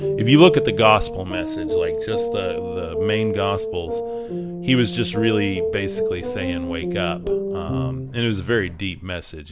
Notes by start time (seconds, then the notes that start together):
0.00 G3
0.41 A3
0.81 A#3
1.29 D#4
1.67 A3
2.10 A#3
2.92 A3
3.87 A#3
4.28 F3
5.13 A#3
5.54 A3
5.73 G3
5.94 A3
6.22 B3
6.39 C4
6.80 F3
7.25 G3
7.67 C3